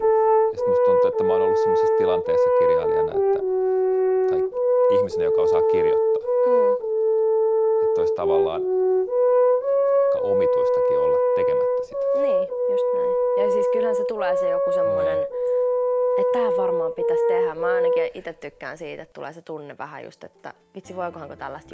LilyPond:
\new Staff \with { instrumentName = "horn" } { \time 4/4 \tempo 4 = 106 a'4 b'4 a'2 | b'4 a'8 g'8 fis'2 | b'4 a'2 b'4 | a'2~ a'8 g'8 fis'4 |
b'4 cis''4 b'2~ | b'4 cis''4 b'2~ | b'4 cis''2 b'4~ | b'2 ais'4 b'4 | }